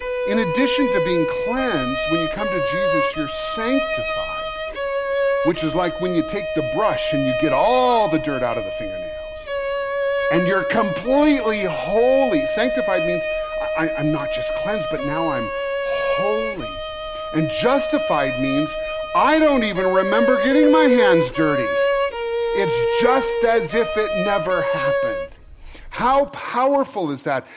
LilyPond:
\new Staff \with { instrumentName = "violin" } { \time 4/4 \tempo 4 = 76 b'2 dis''4 cis''4 | dis''2 cis''4 dis''4~ | dis''1 | cis''2 dis''2~ |
dis''2. cis''4~ | cis''4 dis''2.~ | dis''4 cis''4 b'4 cis''4 | ais'2 dis''4 cis''4 | }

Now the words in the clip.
In addition to being cleansed, when you come to Jesus, you're sanctified, which is like when you take the brush and you get all the dirt out of the fingernails. and you're completely holy. Sanctified means I, am not just cleansed, but now I'm holy. And justified means I don't even remember getting my hands dirty. It's just as if it never happened. How powerful is that?